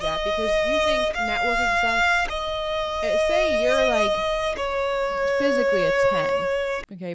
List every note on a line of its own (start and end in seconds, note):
0.00 1.13 D#5
1.14 2.27 F5
2.29 4.55 D#5
4.56 6.83 C#5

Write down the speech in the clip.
that because you think network execs eh, say you're like physically a 10, okay,